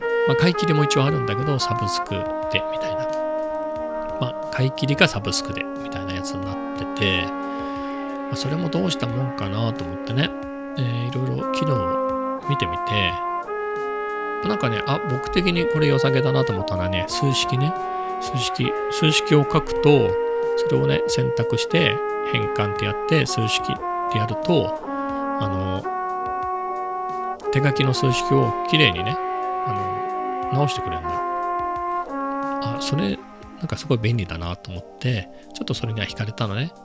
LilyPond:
\new Staff \with { instrumentName = "trombone" } { \time 4/4 \tempo 4 = 58 ais'8 gis'8 g'8 f'8 dis'2~ | dis'4 cis'2.~ | cis'2. c'4 | f'4 gis'2 ais'4 |
dis'8 f'8 fis'4 gis'4 ais'4~ | ais'4 gis'4. fis'8 f'8 dis'8 | cis'4 fis'4. gis'8 f'4 | fis'2 f'4 cis'4 | }